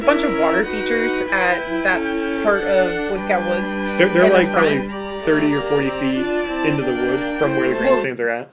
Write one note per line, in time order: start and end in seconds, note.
0.00 0.63 C#4
0.00 0.63 E4
0.00 0.64 A#4
0.00 0.62 E5
0.62 1.26 D#4
0.62 1.26 F#4
0.62 1.90 B4
0.62 1.25 F#5
1.26 1.90 E4
1.26 2.53 E4
1.26 2.53 G5
1.91 2.51 C#4
1.91 3.15 A4
2.51 3.14 D4
2.51 4.90 D4
2.51 3.16 F#5
3.14 5.20 G3
3.14 4.88 B4
3.14 4.88 G5
4.88 6.16 G4
4.88 7.42 D5
4.88 6.14 A#5
5.21 5.50 A3
5.50 5.82 A#3
5.85 6.14 C4
6.14 6.46 D4
6.14 6.47 F4
6.14 6.78 A5
6.47 6.79 C4
6.47 6.79 E4
6.79 7.42 A#3
6.79 7.42 D4
6.79 7.73 G5
7.42 8.05 A3
7.42 7.73 E4
7.42 8.05 C5
7.73 8.05 F#4
7.73 8.05 A5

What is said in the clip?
bunch of water features at that part of Boy Scout Woods. They're they're in the like probably thirty or forty feet into the woods from where the Well, grandstands are at.